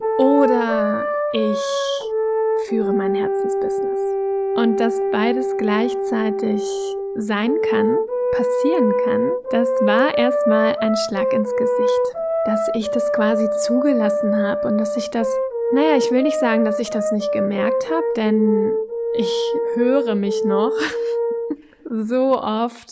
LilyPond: \new Staff \with { instrumentName = "horn" } { \time 4/4 \tempo 4 = 89 a'4 d''4 cis''4 a'4 | g'1~ | g'2. a'4 | b'2 c''4 d''4 |
e''8 c''8 b'4 e''4 d''4~ | d''2~ d''8 c''8 ais'4 | dis''8 d''8 dis''8 d''8 c''8 ais'8 a'4 | ais'2 a'4 ais'4 | }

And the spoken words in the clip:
Oder ich führe mein Herzensbusiness. Und dass beides gleichzeitig sein kann, passieren kann, das war erstmal ein Schlag ins Gesicht. Dass ich das quasi zugelassen habe und dass ich das, naja, ich will nicht sagen, dass ich das nicht gemerkt habe, denn ich höre mich noch so oft